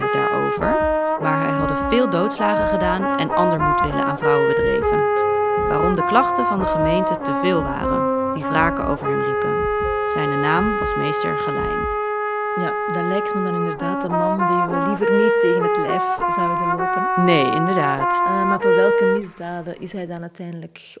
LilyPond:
\new Staff \with { instrumentName = "trombone" } { \time 4/4 \tempo 4 = 100 gis'4 dis'4 cis'2 | dis'4 cis'8 dis'8 f'8 cis'8 ais'4 | gis'2 f'4 dis'4 | cis'4 c'4 cis'4 gis'4~ |
gis'1~ | gis'2. cis'8 dis'8 | f'8 cis'8 ais'4 gis'8 fis'8 f'4 | fis'2 f'4 ais'4 | }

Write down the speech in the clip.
daarover. Maar hij hadden veel doodslagen gedaan en ander moedwillen aan vrouwen bedreven. Waarom de klachten van de gemeente te veel waren, die wraken over hem riepen. Zijn naam was meester Galijn. Ja, dat lijkt me dan inderdaad een man die we liever niet tegen het lijf zouden lopen. Hè? Nee, inderdaad. Uh, maar voor welke misdaden is hij dan uiteindelijk